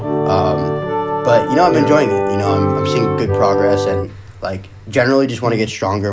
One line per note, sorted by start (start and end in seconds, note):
0.00 0.80 D3
0.00 0.81 A3
0.00 0.83 F#4
0.00 1.62 D5
0.80 1.61 F#3
0.80 2.44 D4
0.80 2.03 A4
1.62 2.41 G3
1.62 2.43 B4
2.03 2.83 G4
2.41 3.22 D3
2.41 3.25 C4
2.41 3.24 A4
2.83 3.24 F#4
3.25 4.06 G2
3.25 4.06 B3
3.25 4.06 D4
3.25 4.06 G4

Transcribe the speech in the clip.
Um, but you know, I'm yeah. enjoying it. You know, I'm I'm seeing good progress and like generally just want to get stronger,